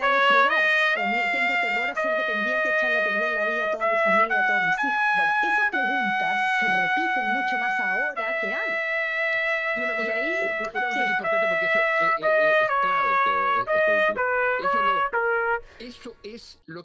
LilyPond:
\new Staff \with { instrumentName = "trumpet" } { \time 4/4 \tempo 4 = 123 cis''4 dis''4 f''2 | dis''2.~ dis''8. e''16~ | e''8. fis''4 gis''2 fis''16~ | fis''1~ |
fis''8. e''2.~ e''16~ | e''2 fis''4 e''4~ | e''4 dis''4 cis''2 | dis''4 b'4 cis''4 ais'4 | }